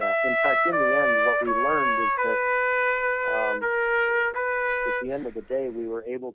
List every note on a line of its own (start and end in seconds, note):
0.00 0.72 E5
0.72 1.44 D5
1.46 2.17 C#5
2.17 3.61 B4
3.61 4.33 A#4
4.34 5.07 B4